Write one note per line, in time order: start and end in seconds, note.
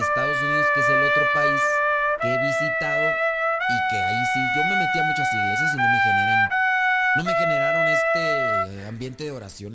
0.00 2.17 D5
2.19 3.60 E5
3.60 5.77 F#5
5.77 6.49 G5
6.50 7.22 F#5
7.25 8.69 E5